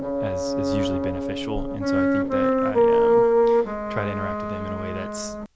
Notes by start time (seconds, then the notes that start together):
0.00 C#3
1.79 C#4
2.29 C4
2.73 A#3
3.64 G#3